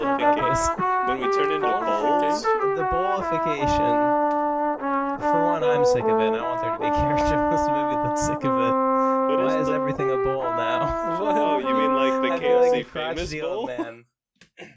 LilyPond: \new Staff \with { instrumentName = "trombone" } { \time 4/4 \tempo 4 = 150 cis'8 d'8 e'4 fis'4 g'4 | fis'8 e'8 d'4 a'8 g'8 fis'4 | e'4 d'2. | cis'4 d'4 b4 a4 |
e'4 d'2.~ | d'4 c'2.~ | c'4 g'4 e'2 | d'4 c'2 b4 | }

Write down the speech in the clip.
know about this? When we turn into bowls, the bowlification. For one, I'm sick of it, and I want there to be a character in this movie that's sick of it. what Why is the- everything a bowl now? What- Oh, what you mean like the I feel KFC like a famous crotchety old bowl? man.